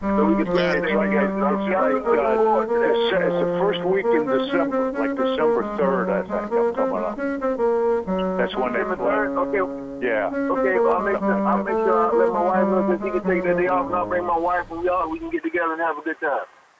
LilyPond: \new Staff \with { instrumentName = "bassoon" } { \time 4/4 \tempo 4 = 134 g4 f4 g2 | c'8 ais8 a4 ais4 f4~ | f4 ais8 c'8 cis'8 c'8 cis'8 c'8 | ais8 gis8 fis4 gis8 ais8 c'8 gis8 |
cis'8 c'8 ais4 fis4 gis4 | cis2. cis'8 c'8 | ais8 gis8 g4 a4 ais8 gis8 | g4 gis8 fis8 f8 cis8 gis,4 | }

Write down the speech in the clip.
So we can put yeah, it's like, together. It's, it's like uh, it's the first week in December, like December third. I think I'm coming up. That's when December they play. 3rd? Okay. Yeah. Okay, well, I'll make sure, like I'll make sure I let my wife know so she can take that day off, and I'll bring my wife, and we all we can get together and have a good time.